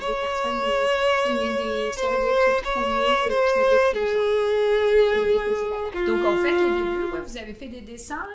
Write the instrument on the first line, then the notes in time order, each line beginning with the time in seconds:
violin
0.00 C#5
1.96 C5
2.64 C#5
3.29 C5
3.93 G#4
5.93 F4